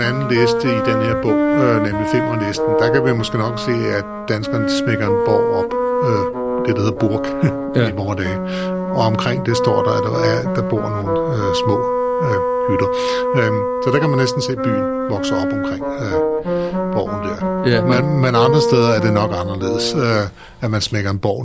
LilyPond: \new Staff \with { instrumentName = "bassoon" } { \time 4/4 \tempo 4 = 95 gis8 ais8 c'4 d'4 dis'4 | dis4 gis2 cis'4 | ais4 b4 b,4 cis4~ | cis4 fis2 b4 |
e8 fis8 gis8 e8 b2~ | b2. c'4 | cis'4 cis8 dis8 f8 fis8 gis8 fis8 | f4 ais4 f4 ais,4 | }